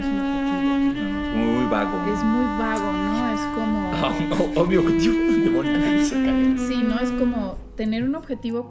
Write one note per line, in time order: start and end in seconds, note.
0.00 0.94 C#4
0.94 4.69 D4
4.69 5.62 E4
5.62 6.09 D4
6.10 6.55 C4
6.55 7.49 B3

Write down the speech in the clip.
es un objetivo. No, es muy, muy vago. Es ¿no? muy vago, ¿no? Es como... Oh, oh, oh, mi objetivo. Demonio. Se cayó. Sí, ¿no? Es como tener un objetivo